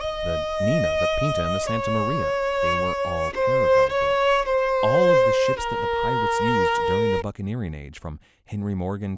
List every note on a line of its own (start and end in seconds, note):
0.00 1.66 D#5
1.66 3.33 C#5
3.35 3.89 C5
3.89 4.45 C#5
4.45 5.56 C5
5.56 7.22 A#4